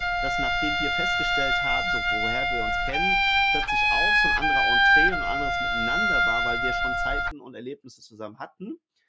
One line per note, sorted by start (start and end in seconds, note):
0.00 2.92 F5
2.92 3.66 G5
3.67 4.40 G#5
4.41 5.11 G5
5.11 7.31 F5